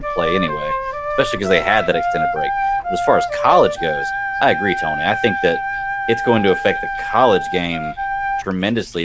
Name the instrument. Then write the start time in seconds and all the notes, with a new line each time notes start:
flute
0.02 D5
0.48 C5
0.92 D5
1.43 E5
1.91 F5
2.35 G5
2.83 F5
3.28 D5
3.75 G5
7.71 F5
7.96 G5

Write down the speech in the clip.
and play anyway, especially because they had that extended break. But as far as college goes, I agree, Tony. I think that it's going to affect the college game tremendously